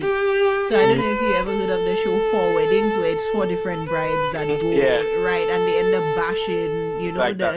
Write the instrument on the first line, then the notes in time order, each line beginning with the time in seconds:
violin
0.01 G4
0.70 A4
0.97 B4
1.46 A4
3.86 B4
4.36 A4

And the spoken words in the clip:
it. So I don't mm. know if you ever heard of the show Four Weddings where it's four different brides that mm, go Yeah. right and they end up bashing, you know, Like the that.